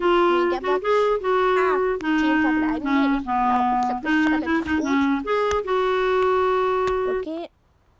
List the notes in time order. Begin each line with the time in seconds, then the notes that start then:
0.00 F4
0.60 F#4
0.81 G#4
1.20 F#4
2.00 D#4
2.81 C#4
3.24 B3
4.02 D#4
4.43 E4
4.63 D#4
4.81 C#4
5.23 G#4
5.64 F#4